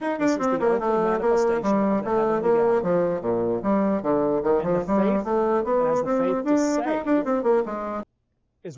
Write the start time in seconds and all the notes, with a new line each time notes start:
0.01 D#4
0.18 D4
0.39 C4
0.60 A#3
0.79 A3
1.20 A#3
1.62 G3
2.04 A3
2.42 A#3
2.82 F3
3.21 A#2
3.62 G3
4.02 D3
4.43 D#3
4.63 F3
4.87 G3
5.24 A3
5.64 B3
6.04 C4
6.44 D4
6.84 D#4
7.05 D4
7.24 C4
7.43 A#3
7.65 G#3